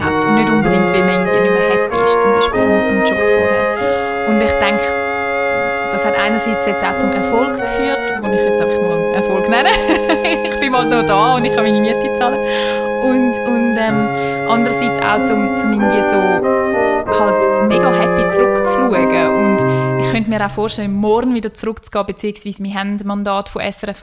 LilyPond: <<
  \new Staff \with { instrumentName = "trumpet" } { \time 4/4 \tempo 4 = 95 fis''4 f''4 dis''4 cis''4 | dis''2 f''2~ | f''1 | fis''4 gis''2.~ |
gis''4 g''4 gis''2~ | gis''2 f''2~ | f''4 g''4 dis''4 c''4 | d''2 c''2 | }
  \new Staff \with { instrumentName = "horn" } { \time 4/4 ais'4 cis''4 c''4 ais'4 | gis'8 ais'8 c''4 cis''2~ | cis''1~ | cis''4 c''2.~ |
c''4 ais'4 c''2~ | c''2 gis'2~ | gis'4 g'2 c''4~ | c''4 b'4 g'2 | }
  \new Staff \with { instrumentName = "trombone" } { \time 4/4 fis'4 gis'2 f'4 | dis'4 gis'2.~ | gis'1 | ais'4 dis'2.~ |
dis'1~ | dis'2 cis'2~ | cis'4 d'4 c'8 d'8 dis'4 | gis'4 g'8 f'8 dis'2 | }
  \new Staff \with { instrumentName = "tuba" } { \time 4/4 dis4 f8 fis8 gis4 ais4 | c'4 gis4 cis'2~ | cis'2. c'4 | ais4 gis2.~ |
gis4 dis4 gis2~ | gis2 cis2 | c'4 b4 c'8 ais8 gis8 g8 | f4 g4 c'4 c4 | }
>>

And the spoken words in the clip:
hat und nicht unbedingt, weil man irgendwie nicht mehr happy ist, zum Beispiel am, am Job vorher. Und ich denke, das hat einerseits jetzt auch zum Erfolg geführt, wo ich jetzt einfach mal Erfolg nenne. ich bin mal noch da und ich kann meine Miete zahlen. Und, und ähm, andererseits auch zum, zum irgendwie so halt mega happy zurückzuschauen und ich könnte mir auch vorstellen, morgen wieder zurückzugehen, beziehungsweise wir haben ein Mandat von SRF,